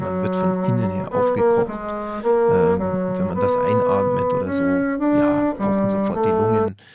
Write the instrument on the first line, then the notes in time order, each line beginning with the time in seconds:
bassoon
0.00 F#3
1.10 B3
1.37 A#3
1.67 G#3
2.22 A#3
2.78 F#3
3.34 B3
4.44 C#4
4.98 D4
5.58 G3
6.13 A3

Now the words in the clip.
Man wird von innen her aufgekocht. Ähm, wenn man das einatmet oder so, ja, kochen sofort die Lungen